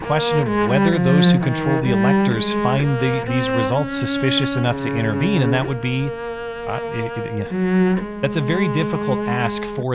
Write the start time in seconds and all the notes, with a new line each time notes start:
0.03 A#3
0.46 G#3
0.69 G3
0.94 F3
1.40 D#3
1.83 G3
2.32 G#3
2.81 A#3
3.26 C4
3.73 C#4
4.67 C#3
5.64 A#3
7.50 F#3
7.99 G#3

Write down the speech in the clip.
question of whether those who control the electors find the, these results suspicious enough to intervene, and that would be, uh, it, it, yeah, that's a very difficult ask for